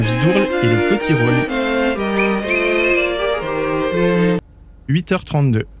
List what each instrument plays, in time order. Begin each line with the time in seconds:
0.00 viola D#4, violin C5 G#5
0.07 cello C4
0.49 cello D4, viola F4, violin F5
0.75 violin A#4
0.99 cello D#4, viola D#4, violin G5
1.24 viola D4
1.45 cello A3, viola C4, violin C5 F5
1.94 cello G3, viola G4, violin A#4 D#5
2.41 cello A3, viola F4, violin C5
2.92 cello A#3, violin D5
3.18 viola G4, violin A#4
3.32 viola G#4
3.40 cello D#3, viola G4, violin C5
3.91 cello F3, viola F4, violin A4
4.15 viola D#4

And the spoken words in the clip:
Vidourle et le Petit Rhône. 8h32.